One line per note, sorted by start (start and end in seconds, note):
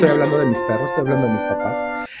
0.00 0.53 E4
0.00 0.53 G4
0.00 1.04 C5
0.00 0.51 A#5
0.51 1.05 F4
0.51 1.03 A5
1.05 2.06 B3
1.05 2.06 D4
1.05 2.06 D5
1.05 1.56 G5
1.58 2.06 F5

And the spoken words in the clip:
estoy hablando de mis perros, estoy hablando de mis papás,